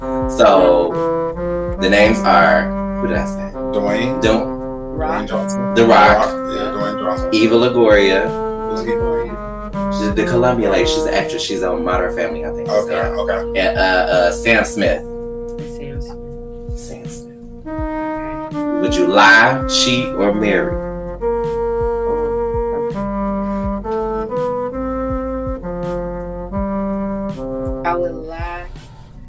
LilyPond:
\new Staff \with { instrumentName = "bassoon" } { \time 4/4 \tempo 4 = 68 c8 d8 e8 f8 g2 | c2 g4 c'4~ | c'4 a4 ais8 gis8 g8 f8 | dis4 ais2.~ |
ais1 | dis'4 d'4 c'4 f4 | ais2 g4 a8 b8 | c'4 f4 g4 c4 | }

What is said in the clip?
So the names are who did I say? Dwayne. Don't Rock. Dwayne Johnson. The Rock, Yeah, Dwayne Johnson. Eva Longoria. Who's he? Victoria. She's the Colombian lady. She's an actress. She's on Modern Family, I think. Okay, okay. And uh, uh, Sam Smith. Sam Smith. Sam Smith. Okay. Would you lie, cheat, or marry? Oh, okay. Mm. I would lie